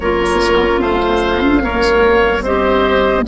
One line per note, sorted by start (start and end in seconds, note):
0.00 0.80 A#3
0.00 1.62 F4
0.00 0.81 A#4
0.00 0.79 C#5
0.79 1.61 A3
0.79 1.62 C5
0.79 2.41 F5
1.62 2.41 A#3
1.62 2.43 A#4
1.62 2.44 C#5
2.41 3.22 C4
2.41 3.22 G4
2.41 3.22 C5
2.41 3.22 D#5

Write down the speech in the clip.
dass sich auch noch etwas anderes löst. Und